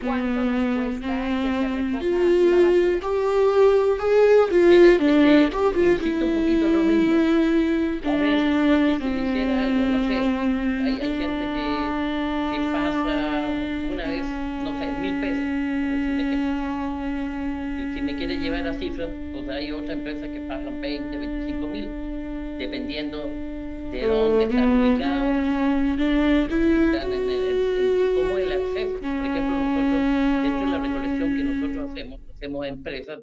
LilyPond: \new Staff \with { instrumentName = "viola" } { \time 4/4 \tempo 4 = 60 b4 c'4 f'4 g'4 | gis'8 f'8 d'8 g'16 f'16 e'2 | d'4 c'2 d'4~ | d'2 cis'2~ |
cis'2. d'4~ | d'1 | a8 b8 cis'4 d'8 e'8 fis'4~ | fis'4 cis'2. | }